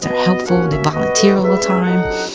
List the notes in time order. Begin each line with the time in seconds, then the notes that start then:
0.00 B3 F#4 D#5
0.45 A#3 C#4 F#5
0.70 E5
0.92 B3 F#4 B4 D#5
1.14 A3
1.40 G#3 B3 E5
1.63 C#4
1.82 F#3 D#4 A4 F#5